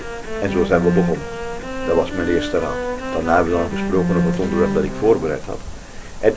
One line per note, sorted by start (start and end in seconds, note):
0.00 0.23 A#3
0.25 0.46 A3
0.46 0.69 G3
0.71 1.15 F3
1.15 1.61 A#3
1.62 2.08 C4
2.09 2.55 D4
2.57 2.99 B3
2.99 3.22 C4
3.22 3.45 B3
3.47 3.70 A3
3.70 3.93 G3
3.94 4.40 F3
4.40 4.86 G3
4.86 5.32 C3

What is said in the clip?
En zo zijn we begonnen. Dat was mijn eerste raad. Daarna hebben we dan gesproken over het onderwerp dat ik voorbereid had. En